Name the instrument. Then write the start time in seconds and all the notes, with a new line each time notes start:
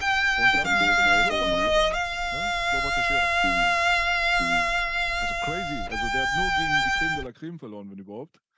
violin
0.00 G5
0.64 F5
1.29 D#5
1.93 F5
5.90 G5